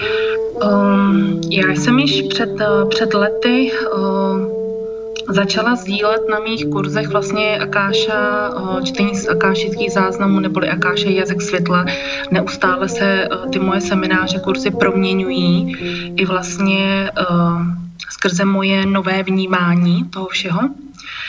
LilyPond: \new Staff \with { instrumentName = "tuba" } { \time 4/4 \tempo 4 = 114 a4 b4 e4 d4 | g4 a2.~ | a2 g8 fis4 a8~ | a8 d4 g4. a8 b8~ |
b8 c'8 ais8 a4 ais4 dis8~ | dis8 gis2 cis'4. | c'8 ais4 c'8 f'8 dis'8 cis'8 c'8 | ais4 c'4 f2 | }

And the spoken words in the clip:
Um, já jsem již před, před lety um, začala sdílet na mých kurzech vlastně Akáša, čtení z akášických záznamů neboli Akáše jazyk světla. Neustále se ty moje semináře, kurzy proměňují i vlastně skrze moje nové vnímání toho všeho.